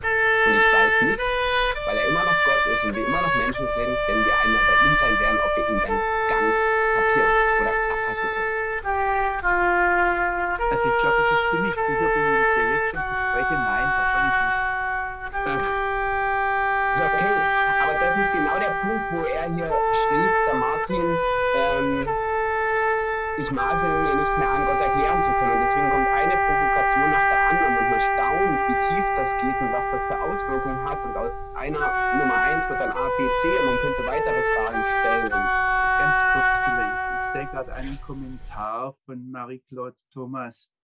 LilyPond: \new Staff \with { instrumentName = "oboe" } { \time 4/4 \tempo 4 = 51 a'4 b'8 d''4 cis''8 d''4~ | d''4 a'2~ a'8 g'8 | f'4 ais'4 a'4 fis'4~ | fis'4 g'2.~ |
g'8. a'4 b'4 a'4~ a'16 | g'1~ | g'2. fis'4 | b'4 a'8 g'8 fis'2 | }